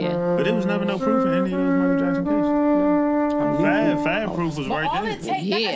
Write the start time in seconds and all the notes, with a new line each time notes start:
0.00 F3
0.98 C4
1.50 C#4
2.23 D4